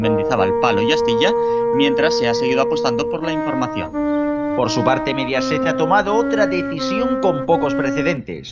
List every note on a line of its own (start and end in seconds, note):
0.00 0.34 D#3
0.34 3.19 A#3
3.19 3.90 D#4
3.91 4.62 D4
4.62 5.32 D#4
5.32 6.03 C4
6.06 6.76 C#4
6.76 7.47 C4
7.48 8.17 C#4